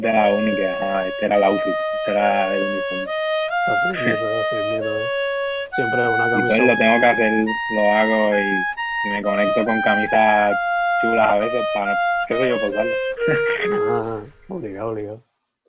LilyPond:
\new Staff \with { instrumentName = "clarinet" } { \time 4/4 \tempo 4 = 137 cis''2. dis''4~ | dis''4 cis''2 dis''4 | f''4 dis''2 cis''4~ | cis''4 fis''2 gis''4~ |
gis''4 ais''2 gis''4 | ais''4 dis''4 g''4 gis''4 | f''2 dis''4 f''4 | dis''8 cis''8 c''4 ais'4 gis'4 | }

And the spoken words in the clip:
de la uni, que ajá, este era el outfit, este era el uniforme. Así mismo, así eh. Siempre una Y camisa. pues lo tengo que hacer, lo hago y, y me conecto con camisas chulas a veces para, qué sé yo, para usarlas. Ah, obligado, obligado.